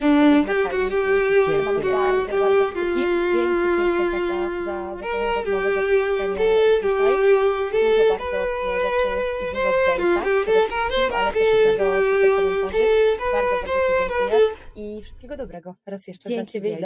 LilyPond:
\new Staff \with { instrumentName = "violin" } { \time 4/4 \tempo 4 = 132 d'4 g'8 fis'8 g'2 | fis'4 g'4 f'2~ | f'2. ais'4 | g'2 a'4 g'4~ |
g'4 a'4 b'2~ | b'4 c''4 f'8 g'8 a'8 ais'8 | c''8 ais'8 a'4 g'2 | a'4 b'4 c''4 b'8 a'8 | }